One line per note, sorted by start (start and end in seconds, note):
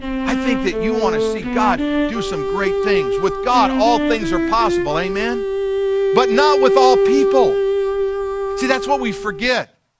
0.00 0.70 C4
0.71 1.41 A3
1.43 1.77 B3
1.77 2.12 D4
2.12 3.50 G4
3.50 3.83 C4
3.83 4.18 D4
4.20 4.55 E4
4.58 4.88 F4
4.88 9.42 G4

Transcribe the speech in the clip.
I think that you want to see God do some great things. With God, all things are possible. Amen? But not with all people. See, that's what we forget.